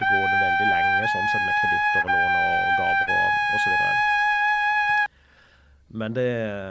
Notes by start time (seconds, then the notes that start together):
0.00 G5
1.02 G#5
2.06 G5
3.07 G#5